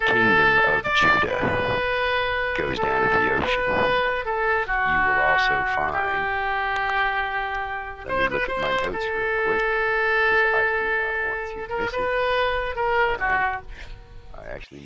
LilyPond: \new Staff \with { instrumentName = "oboe" } { \time 4/4 \tempo 4 = 141 a'2 d''4 b'4~ | b'2~ b'8 a'4. | b'2 a'4 fis'4~ | fis'2 g'2~ |
g'2. c''8 b'8 | c''4 a'2.~ | a'2.~ a'8 ais'8 | b'2 ais'4 fis'4 | }